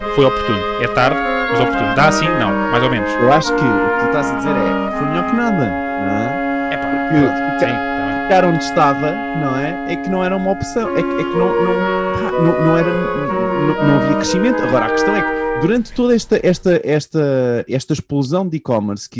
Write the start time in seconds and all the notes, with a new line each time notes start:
0.00 G#3 G#4 C5 D#5
0.99 C#4 C#5 F5
1.23 C4
1.47 A#3 C#4
1.72 G#3 C5
1.95 G3 D#4 A#4 D#5
2.21 F3 G#4
2.44 G3 A#4 C#5
2.69 D#3
2.94 G#3 G#4 C5
3.32 G4
3.42 A#3 D4 F4 A#4
3.94 C#4
4.20 G#3
4.41 G3 A#4 D#5
4.89 G#3 C4 G#4
5.40 C#3 C#4 F5
10.80 C#4 F4 C#5
11.32 A#3 A#4
11.77 F#3 F#4
12.29 B3 B4 D#5
12.77 F3 G#4 C#5
13.27 F#3 F#4 A#4
13.49 F4
13.75 G3 D#4 D#5
14.26 G#3 B4
14.51 G#4
14.74 D#3 G4 A#4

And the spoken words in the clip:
Foi oportuno. É tarde, mas oportuno. Dá assim? Não, mais ou menos. eu acho que o que tu estás a dizer é foi melhor que nada. Não é? É pá, Porque pronto, fica- sim, tá. Ficar onde estava, não é? É que não era uma opção, é que, é que não, não, pá, não, não era, não, não havia crescimento. Agora, a questão é que durante toda esta, esta, esta, esta explosão de e-commerce que